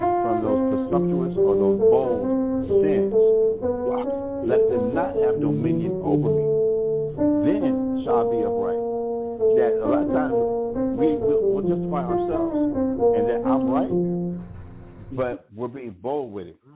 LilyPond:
\new Staff \with { instrumentName = "tuba" } { \time 4/4 \tempo 4 = 134 f'4 c'4 f4 g4 | a8 b8 c'4 g4 a4 | b4 cis'4 a8 b8 cis'8 a8 | d8 e8 fis8 d8 a2 |
d'4 c'4 ais2~ | ais4 a4 d'8 c'8 ais4 | c'8 ais8 a8 g8 f4 f'8 e'8 | d'8 c'8 ais4 c'4 f4 | }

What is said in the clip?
from those presumptuous or those bold sins. Wow. Let them not have dominion over me. Then shall I be upright. That a lot of times we will we'll justify ourselves and that I'm right, but we're being bold with it